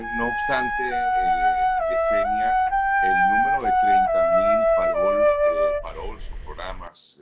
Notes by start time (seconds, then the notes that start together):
0.00 G#5
0.89 F#5
1.79 E5
2.24 F#5
2.70 G5
3.61 F#5
4.06 E5
4.93 D5